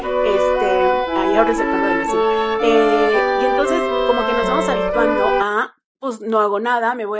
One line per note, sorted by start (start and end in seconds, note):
0.00 1.04 B3
0.00 1.03 F#4
0.00 1.56 B4
0.00 0.54 D5
0.54 1.05 F#5
1.06 1.55 E4
1.06 2.10 E4
1.06 1.57 G#5
1.55 2.06 C#4
1.55 2.06 A4
1.55 2.59 A5
2.06 2.58 A3
2.06 3.12 A4
2.06 2.58 C#5
2.58 3.11 D4
2.58 3.61 D5
2.58 3.10 F5
3.11 3.63 B3
3.11 4.15 G4
3.11 3.64 G5
3.62 3.87 C4
3.62 4.91 C5
3.62 4.68 E5
3.87 4.13 B3
4.15 4.41 A3
4.15 4.92 A4
4.41 4.93 F#3
4.68 5.19 D5
4.92 5.42 B3
4.92 5.19 D4
4.92 5.42 B4
5.19 5.42 G4
5.19 5.42 G5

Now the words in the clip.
Este, ahí ahora es el perro del vecino. Eh, y entonces como que nos vamos habituando a pues no hago nada, me voy